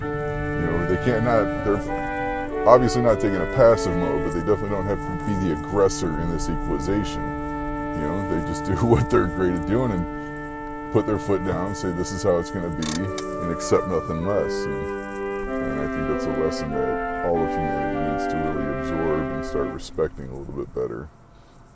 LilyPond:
<<
  \new Staff \with { instrumentName = "flute" } { \time 4/4 \tempo 4 = 97 fis''2. g''4 | fis''4 e''2 fis''4~ | fis''1~ | fis''1~ |
fis''1~ | fis''4 d''2 b'4~ | b'4 e''2 f''4 | g''4 f''4 e''2 | }
  \new Staff \with { instrumentName = "trumpet" } { \time 4/4 a'2. b'4 | fis'4 b'4 a'2~ | a'1~ | a'1~ |
a'1~ | a'2. g'4~ | g'2. a'4 | g'1 | }
  \new Staff \with { instrumentName = "viola" } { \time 4/4 d'1~ | d'2 cis'4 d'4~ | d'1~ | d'1~ |
d'1~ | d'1~ | d'4 c'2. | d'2 c'2 | }
  \new Staff \with { instrumentName = "tuba" } { \time 4/4 d2 d'8 cis'8 b4 | a4 g4 a4 d4~ | d1~ | d1~ |
d1~ | d4 fis2 g4~ | g4 c'4 b4 a4 | b2 c'2 | }
>>